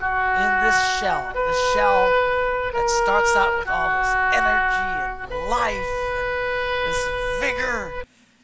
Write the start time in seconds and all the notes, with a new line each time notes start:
0.00 F#4
1.34 B4
2.73 A#4
3.65 F#4
5.30 B4